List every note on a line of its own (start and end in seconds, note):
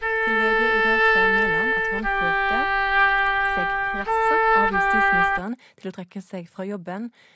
0.01 2.03 A4
2.03 4.05 G4
4.06 4.72 A4
4.72 5.39 G4